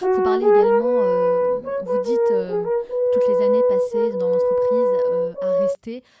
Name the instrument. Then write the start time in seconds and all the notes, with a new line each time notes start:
horn
0.01 F#4
0.41 G#4
0.62 A#4
0.80 B4
1.64 C#5
1.86 B4
2.05 A#4
2.48 G#4
2.64 A#4
2.89 B4
3.91 A#4
4.10 B4
5.34 C#5